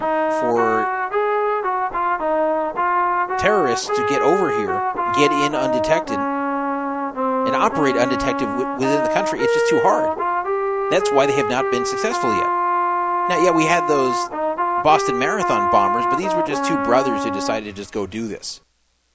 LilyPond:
\new Staff \with { instrumentName = "trombone" } { \time 4/4 \tempo 4 = 109 dis'4 fis'4 gis'4 fis'8 f'8 | dis'4 f'4 fis'4 gis'4~ | gis'8 fis'8 f'4 dis'4 cis'4~ | cis'4 c'4 cis'2 |
dis'4 ais'4 dis'8 f'8 g'4 | gis'4 g'4 f'2~ | f'2 dis'8 f'8 g'4 | f'4. dis'8 cis'2 | }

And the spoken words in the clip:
for terrorists to get over here, get in undetected, and operate undetected w- within the country, it's just too hard. That's why they have not been successful yet. Now, yeah, we had those Boston Marathon bombers, but these were just two brothers who decided to just go do this.